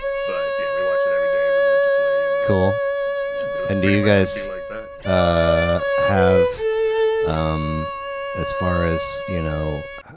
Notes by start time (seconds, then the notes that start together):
0.00 C#5
5.03 D5
5.79 C#5
6.15 B4
6.57 A4
7.35 C#5